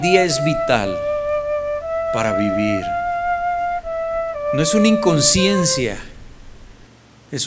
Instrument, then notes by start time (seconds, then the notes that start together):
flute
0.00 F5
0.28 E5
0.81 D5
1.81 E5
2.80 F5
3.83 E5
4.34 D5
5.35 C5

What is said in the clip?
día es vital para vivir. No es una inconsciencia, es